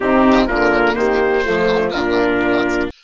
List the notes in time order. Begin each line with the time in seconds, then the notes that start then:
0.00 C3 C4 D#4 G4
0.47 D3 A#3 F4 A#4
0.94 D#3 G4 C5
1.44 F3 A3 F4
1.92 A#2 D4 A#4